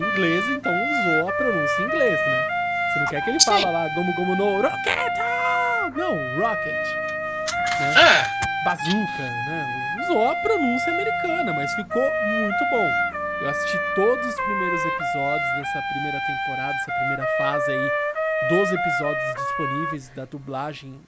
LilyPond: \new Staff \with { instrumentName = "trumpet" } { \time 4/4 \tempo 4 = 96 d''4 f''4 d''4 dis''4 | f''4 g''2. | f''4. dis''2~ dis''8 | f''4 g''4 gis''2 |
f''2. dis''4 | f''4 d''2 c''4 | f''4 g''2 f''8 dis''8 | d''4 dis''4 f''8 dis''8 cis''4 | }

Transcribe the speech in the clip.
inglês, então usou a pronúncia em inglês, né? Você não quer que ele fala lá Gomu Gomu no Roketo! Não, Rocket. Né? É. Bazooka, né? Usou a pronúncia americana, mas ficou muito bom. Eu assisti todos os primeiros episódios dessa primeira temporada, dessa primeira fase aí, dos episódios disponíveis da dublagem,